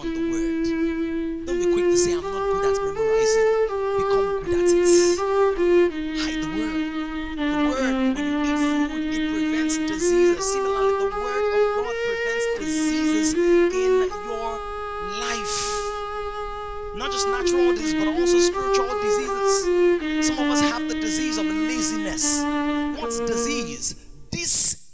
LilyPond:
\new Staff \with { instrumentName = "viola" } { \time 4/4 \tempo 4 = 81 e'2 f'4 g'4 | a'4 g'4 f'4 g'8 f'8 | dis'2 d'8 c'8 d'4 | dis'4. f'8 g'4 gis'4 |
ais'4 dis'4 f'8 fis'8 gis'4~ | gis'2. g'8 f'8 | dis'8 f'8 g'8 gis'8 g'8 f'8 dis'8 d'8 | dis'2 d'4 ais4 | }